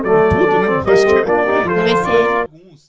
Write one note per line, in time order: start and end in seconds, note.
0.00 0.85 F#3
0.00 0.45 A3
0.00 0.82 A4
0.00 0.84 D5
0.45 0.65 D4
0.67 0.85 C4
0.84 1.05 G3
0.84 1.05 A#3
0.84 1.25 G4
0.84 1.25 D#5
1.05 1.24 A3
1.05 1.25 C4
1.24 1.63 A#3
1.24 1.46 D4
1.24 1.44 F4
1.24 1.68 D5
1.44 1.66 D#4
1.44 1.65 G4
1.63 2.04 F3
1.63 2.46 F4
1.63 2.06 A4
1.63 2.04 C5
2.04 2.46 A#3
2.04 2.46 A#4
2.04 2.45 D5